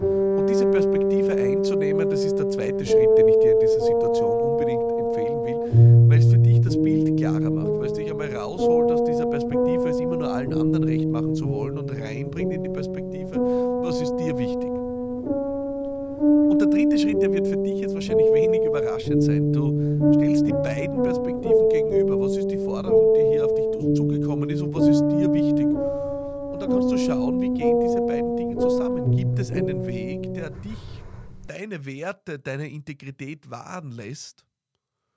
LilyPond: \new Staff \with { instrumentName = "tuba" } { \time 4/4 \tempo 4 = 63 g2. a4 | ais2 ais,4 dis4 | gis4 ais4 b4 dis4 | cis4 fis4 b2 |
cis'4 d'4 g4 a4 | d4 d'8 cis'8 b8 a8 g4 | a4 d4 d'4 cis'4 | b4 ais4 b8 b,8 fis4 | }